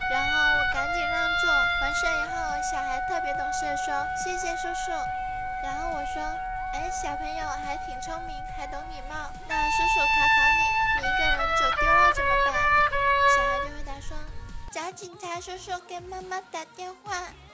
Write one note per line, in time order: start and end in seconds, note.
0.00 0.75 F#5
0.75 2.26 F5
2.26 9.48 F#5
9.50 11.02 A5
11.02 11.38 F#5
11.38 11.76 E5
11.76 12.14 D5
12.15 12.52 C#5
12.52 12.90 D5
12.91 13.67 C#5